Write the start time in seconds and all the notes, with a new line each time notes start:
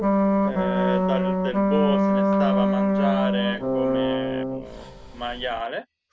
0.00 G3
0.54 F#3
1.52 G3
3.59 C3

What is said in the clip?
eh, dal, del Bo se ne stava a mangiare come un maiale.